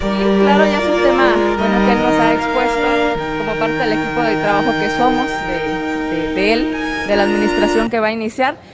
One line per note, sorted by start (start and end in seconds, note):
0.00 0.79 G3
0.00 0.78 G4
0.00 7.87 A#4
0.00 1.57 D5
0.79 1.19 A#3
0.79 1.59 F4
1.20 1.57 G#3
1.57 1.96 G3
1.57 2.76 D#4
1.57 2.37 D#5
1.97 2.36 D#3
2.37 3.15 A#3
2.37 3.17 F5
2.76 3.15 D4
3.15 5.51 D#3
3.15 7.10 D#4
3.15 6.71 G5
5.53 7.09 D#4
6.71 7.11 G#5
7.09 7.87 D4
7.09 7.87 F4
7.09 7.87 A#5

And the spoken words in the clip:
Sí, claro, ya es un tema bueno que él nos ha expuesto como parte del equipo del trabajo que somos, de, de, él, de la administración que va a iniciar.